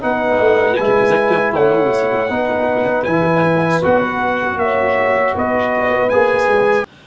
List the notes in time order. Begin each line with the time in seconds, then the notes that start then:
0.00 B3 D#4 B4 F#5
0.39 A3
0.75 G#3 E4 G#5
1.54 A3 C#5 F#5
2.29 B3 D#4 B4
3.03 E3 E4 G#5
3.82 B3 F#4 F#5
4.56 A#3 E5
4.62 C#5
5.34 B3 B4 D#5
6.09 A#3 G#4 G#5
6.48 G#3